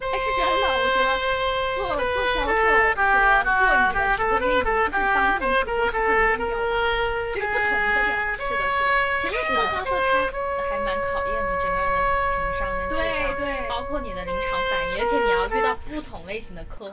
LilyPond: \new Staff \with { instrumentName = "oboe" } { \time 4/4 \tempo 4 = 122 c''1 | b'4 a'4 g'4 fis'4 | g'8 a'8 b'8 a'8 g'4 c''8 ais'8 | a'4 ais'2 gis'4~ |
gis'4 cis''2 dis''4 | c''4 cis''2.~ | cis''1~ | cis''4 c''4. ais'4 a'8 | }